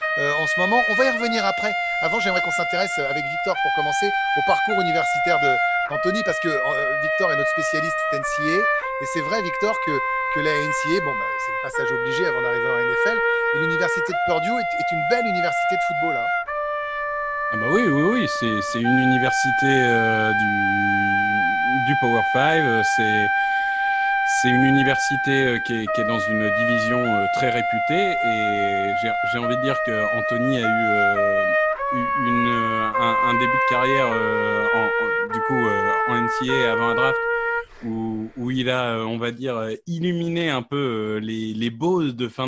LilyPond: \new Staff \with { instrumentName = "trumpet" } { \time 4/4 \tempo 4 = 51 dis''4 f''2 g''4 | f''4 dis''2 d''8 c''8~ | c''2 ais'2 | f''2 d''2 |
g''1~ | g''2 dis''4 f''4~ | f''4 dis''4 f''8 dis''8 cis''4 | c''4 ais'4 a'4 ais'4 | }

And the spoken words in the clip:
euh, en ce moment. On va y revenir après. Avant, j'aimerais qu'on s'intéresse avec Victor pour commencer au parcours universitaire de- d'Anthony, parce que Victor est notre spécialiste NCA. Et c'est vrai, Victor, que, que la NCA, bon, bah, c'est le passage obligé avant d'arriver en NFL. Et l'université de Purdue est, est une belle université de football. Hein. Ah bah oui, oui, oui, c'est une université euh, du, du Power 5. euh, C'est une université euh, qui est, dans une division très réputée et j'ai envie de dire que Anthony a eu une, un, début de carrière en, du coup en NCA avant un draft où, où il a, on va dire, illuminé un peu les, les bowls de fin